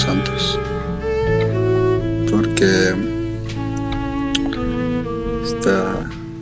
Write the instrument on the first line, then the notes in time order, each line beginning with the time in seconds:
viola
0.00 G#4
1.00 A4
1.52 F#4
2.00 E4
3.55 C#4
4.54 B3
5.04 A#3